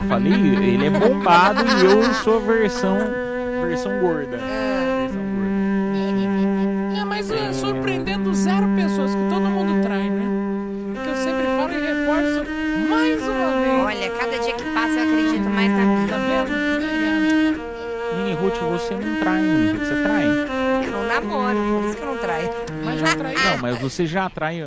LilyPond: \new Staff \with { instrumentName = "cello" } { \time 4/4 \tempo 4 = 82 g2 c'4 b4~ | b2 c'4 g4~ | g2 c4 g4~ | g2. c'4 |
d'4 dis'4 c'4 ais4 | dis'4 g4 c'8 d'8 dis'4 | ais2 dis'4 d'4 | c'8 ais8 gis4 ais4 dis4 | }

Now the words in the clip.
falei, ele é bombado e eu sou versão versão gorda. É. Versão gorda. Enfim. É, mas é. surpreendendo zero pessoas, que todo mundo trai, né? É o que eu sempre falo e reforço mais uma vez. Olha, cada dia que passa eu acredito mais na Bia. Tá viu? vendo? Obrigado. Mini Ruth, você não trai, Mini Ruth, você trai? Eu não namoro, por isso que eu não traio. Mas já traiu. Não, mas você já traiu.